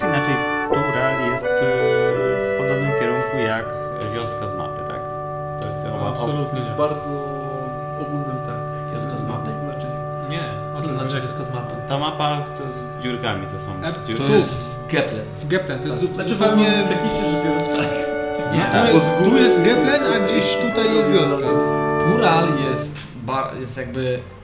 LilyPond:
<<
  \new Staff \with { instrumentName = "trumpet" } { \time 4/4 \tempo 4 = 84 d''4 e''4 fis''4 e''4~ | e''4 d''2.~ | d''1~ | d''1~ |
d''1~ | d''2. fis''4~ | fis''2 g''4 fis''4 | e''2 d''2 | }
  \new Staff \with { instrumentName = "horn" } { \time 4/4 a'2 d''2 | cis''4 a'2.~ | a'1~ | a'1~ |
a'1~ | a'2 fis'4 a'4~ | a'2 b'4 fis'4 | b'4 a'8 g'8 fis'2 | }
  \new Staff \with { instrumentName = "trombone" } { \time 4/4 fis'4 e'4 b'2 | a'4 fis'2.~ | fis'1~ | fis'1~ |
fis'1~ | fis'2. d'4~ | d'1~ | d'4 cis'4 a2 | }
  \new Staff \with { instrumentName = "tuba" } { \time 4/4 d'4 cis'4 b8 a8 g4 | a4 d2.~ | d1~ | d1~ |
d1~ | d1 | d'4 cis'4 b4 a4 | g4 a4 d2 | }
>>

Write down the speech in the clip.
czy inaczej, Tural jest yy, w podobnym kierunku jak wioska z mapy, tak? To jest oba, Absolutnie nie. Bardzo ogólnym tak. Wioska z mapy? Znaczeniu. Nie. Co to znaczy wszystko z mapy? Ta mapa to z dziurkami to są. E, dziur... To jest Geplen. Geplen, to jest zu- Znaczy zupełnie... technicznie rzecz biorąc tak. Nie, No Tu tak. Bo jest, tu jest Geplen, jest a gdzieś tutaj jest wioska. Tural jest, bar, jest jakby